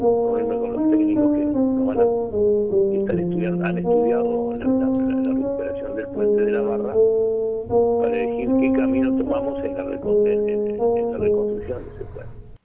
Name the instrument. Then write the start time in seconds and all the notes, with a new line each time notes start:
tuba
0.00 A#3
0.76 D#4
1.15 D4
1.53 C4
1.95 A#3
2.31 G#3
2.70 G3
3.11 F3
3.84 A#3
4.63 C4
5.40 C#4
6.15 G#3
6.91 A3
7.69 A#3
8.46 C4
9.26 C#4
10.03 G#3
10.78 A#3
11.18 G#3